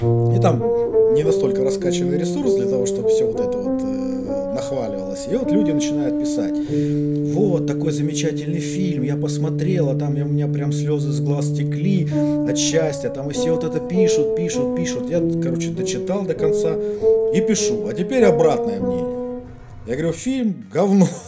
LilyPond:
\new Staff \with { instrumentName = "tuba" } { \time 4/4 \tempo 4 = 99 ais,4 ais8 a8 g4 f4 | g4 a8 b8 c'4 cis'4~ | cis'4 d'2 d4~ | d1~ |
d1 | d'4 cis'4 b4 a4 | b4 e4 fis4 gis4 | a4 gis4 ais4 b4 | }